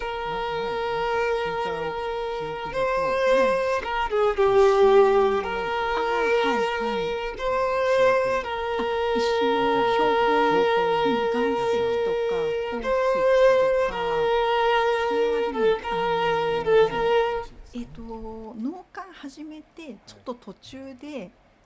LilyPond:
\new Staff \with { instrumentName = "violin" } { \time 4/4 \tempo 4 = 110 ais'1~ | ais'4 c''2 ais'8 gis'8 | g'2 ais'2~ | ais'4. c''2 ais'8~ |
ais'1~ | ais'2.~ ais'8 c''8~ | c''4. ais'2~ ais'8~ | ais'8 a'8 ais'4. a'8 ais'4 | }